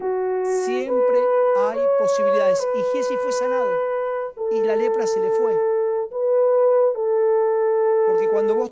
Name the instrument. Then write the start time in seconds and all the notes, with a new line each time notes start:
horn
0.00 F#4
0.86 B4
1.73 C#5
2.59 B4
4.36 A4
6.11 B4
6.94 A4